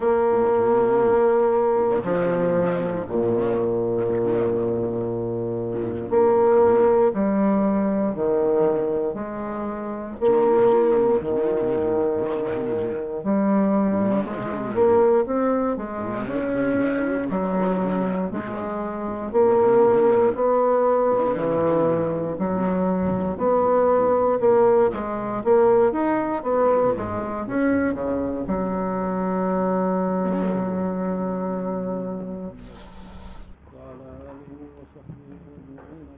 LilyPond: \new Staff \with { instrumentName = "bassoon" } { \time 4/4 \tempo 4 = 59 ais2 f4 ais,4~ | ais,2 ais4 g4 | dis4 gis4 ais4 dis4~ | dis4 g4 gis8 ais8 c'8 gis8 |
cis'4 fis4 gis4 ais4 | b4 e4 fis4 b4 | ais8 gis8 ais8 dis'8 b8 gis8 cis'8 cis8 | fis1 | }